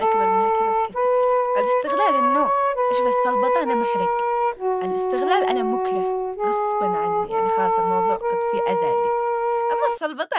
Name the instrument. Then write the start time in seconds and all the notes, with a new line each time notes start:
saxophone
0.00 A4
0.93 B4
1.84 C#5
2.74 B4
3.63 A#4
4.56 F#4
6.35 G#4
7.27 A4
8.19 A#4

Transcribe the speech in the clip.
أكبر من هكذا بكثير. الاستغلال إنه شوف السلبطة أنا محرق. الاستغلال أنا مكره غصبا عني يعني خلاص الموضوع قد في أذى لي. أما السلبطة